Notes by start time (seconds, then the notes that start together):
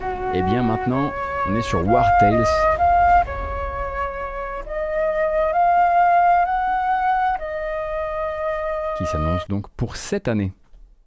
0.00 F#4
0.91 C#5
1.86 F5
2.31 D#5
2.78 F5
3.25 C#5
4.65 D#5
5.53 F5
6.45 F#5
7.38 D#5